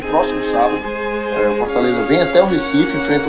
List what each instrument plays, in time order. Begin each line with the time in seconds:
0.00 cello C4, viola D#4, violin G#4 G#5
0.80 cello G#3, viola G#4, violin C5
1.66 cello C#4, violin C#5 F5
2.47 cello A#3, viola C#4, violin F#5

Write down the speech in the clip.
próximo sábado. É, o Fortaleza vem até o Recife, enfrenta